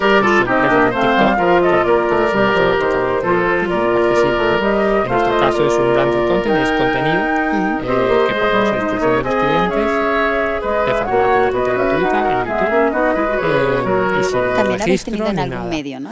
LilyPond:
<<
  \new Staff \with { instrumentName = "flute" } { \time 4/4 \tempo 4 = 130 d''4 dis''4 f''4. dis''8 | d''2 c''2 | d''2 dis''4 f''8 dis''8 | d''2 g''2~ |
g''4 dis''2. | gis''4 e''2 dis''8 e''8 | fis''4 dis''8 e''8 fis''4 e''4 | dis''4 cis''2 dis''4 | }
  \new Staff \with { instrumentName = "oboe" } { \time 4/4 ais'8 a'8 g'4 c''4 ais'8 a'8 | ais'2. a'4 | ais'2. c''4 | ais'1~ |
ais'4 c''2~ c''8 cis''8 | dis''4 cis''2 b'4 | cis''4 b'4. ais'8 gis'4 | fis'8 b'4. ais'4 b'4 | }
  \new Staff \with { instrumentName = "clarinet" } { \time 4/4 g'8 f'8 dis'8 d'8 c'4 f'4~ | f'4 g'2 f'4~ | f'2 g'4 f'4~ | f'2 dis'2~ |
dis'4 g'4 gis'4 dis'4 | gis'1 | fis'2. b8 cis'8 | dis'8 e'16 fis'16 gis'4 fis'2 | }
  \new Staff \with { instrumentName = "bassoon" } { \time 4/4 g4 c'8 ais8 a8 g8 f4 | ais8 a8 g8 f8 dis4 f4 | ais,4 ais8 a8 g4 a4 | ais4 ais,4 dis4 dis'4~ |
dis'4 c'8 ais8 gis8 g8 gis8 ais8 | c'4 cis'2 gis4 | ais4 b8 cis'8 dis'4 gis8 ais8 | b8 gis8 e8 cis8 fis4 b,4 | }
>>